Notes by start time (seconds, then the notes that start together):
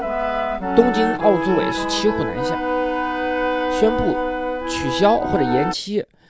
0.00 G#3 B3 B4 E5
0.59 F#3 C#4 A4 F#5
0.89 D#4
1.17 E3 E4 G#4 G#5
1.44 F#3 A4
1.73 G#3 B4
2.06 A3
2.31 B3 D#4 F#5
4.60 E4 G#5
5.16 B2 D#4 F#5
5.46 A4